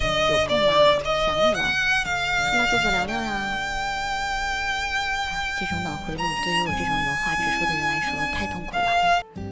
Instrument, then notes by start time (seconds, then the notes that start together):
violin
0.00 D#5
0.48 D5
1.04 D#5
1.54 F#5
2.04 F5
3.07 G5
6.17 A#5
6.66 G#5
8.72 F5